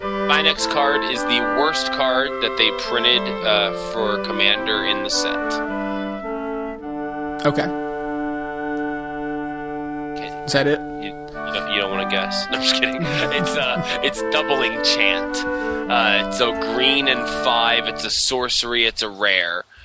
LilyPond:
<<
  \new Staff \with { instrumentName = "flute" } { \time 4/4 \tempo 4 = 106 d''4 c''4 d''4 e''4~ | e''2 d''2 | c''4 d''4 e''2 | fis''1~ |
fis''1 | d''2 e''4 d''4 | e''8 d''8 c''4 d''4 b'4 | e''2 d''2 | }
  \new Staff \with { instrumentName = "oboe" } { \time 4/4 b'4 a'4 g'2 | c''2. b'4 | g'4 fis'4 b'4 a'4~ | a'1~ |
a'1 | fis'4 g'2 fis'4 | b'4 a'4. g'8 fis'4 | b'4 a'8 g'8 fis'2 | }
  \new Staff \with { instrumentName = "clarinet" } { \time 4/4 g'4 e'4 d'4 c'4 | g'4 a'2 g'8 f'8 | e'4 d'2 cis'4 | d'1~ |
d'1 | a4 b4 c'4 d'8 c'8 | b4 e'4 d'2~ | d'4 cis'4 a2 | }
  \new Staff \with { instrumentName = "bassoon" } { \time 4/4 g4 a4 b4 c'4~ | c'8 b8 a8 g8 f4 g4 | c4 b8 a8 g4 a4 | d1~ |
d1~ | d4 g4 c'4 b16 a8. | gis4 a4 b4. a8 | g4 a4 d2 | }
>>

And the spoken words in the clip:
My next card is the worst card that they printed uh, for Commander in the set. Okay, is that it? you, you don't, you don't want to guess? No, I'm just kidding. it's uh, it's doubling chant. Uh, it's a green and five. It's a sorcery. It's a rare.